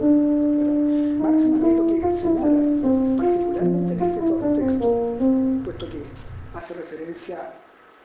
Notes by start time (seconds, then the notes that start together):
0.00 D4
1.19 D#4
1.61 E4
2.02 F4
2.24 E4
2.41 D4
2.83 C4
3.21 F4
3.59 F3
4.00 F4
4.20 E4
4.41 D4
4.61 C4
4.80 A#3
5.19 C4